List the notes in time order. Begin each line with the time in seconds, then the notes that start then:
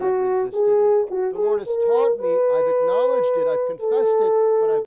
0.00 F#4
0.53 G#4
1.10 F#4
1.34 G#4
1.66 A#4
2.18 B4
3.79 A4